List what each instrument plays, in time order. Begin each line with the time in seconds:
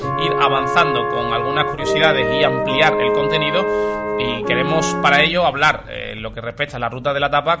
0.00 tuba C#3, trombone F4, horn G#4, trumpet C#5
1.76 tuba G3, trombone D#4, horn A#4, trumpet D#5
2.63 horn G#4, trumpet C5
2.70 tuba G#3
4.43 tuba F3, trombone C#4, trumpet C#5